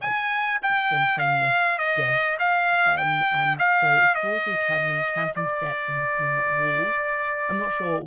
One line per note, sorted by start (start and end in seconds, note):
0.01 0.60 G#5
0.62 1.19 G5
1.19 1.78 F5
1.78 2.37 D#5
2.39 2.97 F5
2.97 3.56 G5
3.59 4.14 F5
4.14 5.33 D#5
5.35 8.02 D5